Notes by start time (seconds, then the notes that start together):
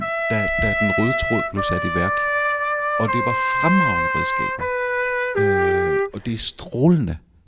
0.00 E5
1.56 D5
3.07 C5
4.59 B4
5.35 G4